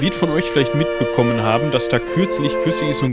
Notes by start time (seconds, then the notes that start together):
0.00 A#3 F4 A#4 D5
2.06 A3 C5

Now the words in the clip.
wird von euch vielleicht mitbekommen haben, dass da kürzlich, kürzlich ist so ein